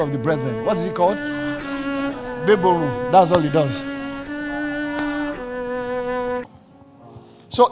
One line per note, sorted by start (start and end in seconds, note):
0.01 1.07 A3
1.07 1.61 D4
1.62 2.12 C#4
2.12 3.19 B3
3.19 4.26 C#4
4.26 5.33 D4
5.36 6.43 B3